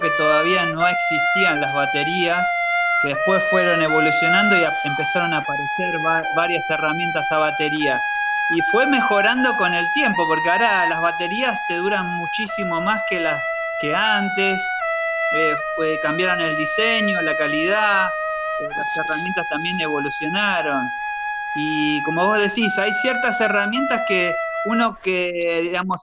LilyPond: \new Staff \with { instrumentName = "trumpet" } { \time 4/4 \tempo 4 = 77 d''4 f''4 g''4 f''4 | dis''4 f''4 g''4 gis''4 | g''2 gis''4 g''4 | gis''4 ais''4 gis''2 |
e''2 fis''4 e''4 | dis''1 | gis''1~ | gis''4 fis''4. e''4. | }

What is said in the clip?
que todavía no existían las baterías, que después fueron evolucionando y empezaron a aparecer varias herramientas a batería y fue mejorando con el tiempo, porque ahora las baterías te duran muchísimo más que las que antes, eh, cambiaron el diseño, la calidad, eh, las herramientas también evolucionaron. Y como vos decís, hay ciertas herramientas que uno que, digamos,